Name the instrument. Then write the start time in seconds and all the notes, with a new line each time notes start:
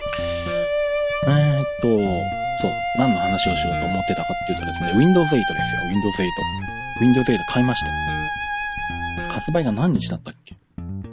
violin
0.00 D5
1.96 F5
4.59 G5
5.93 A#5
6.61 G#5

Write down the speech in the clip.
えー、っと、そう、何の話をしようと思ってたかっていうとですね、Windows 8ですよ、Windows 8。Windows 8買いまして。発売が何日だったっけ？